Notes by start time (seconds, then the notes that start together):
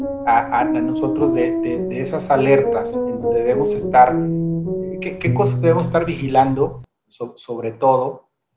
0.00 C#4
0.60 D#4
1.19 E4
1.75 F#3
2.33 G#3
2.63 A#3
2.92 B3
3.22 A#3
3.50 G#3
3.81 F#3
4.08 E3
4.64 F#3
5.25 B2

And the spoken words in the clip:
a, nosotros de, esas alertas en donde debemos estar, eh, qué, cosas debemos estar vigilando, sobre todo,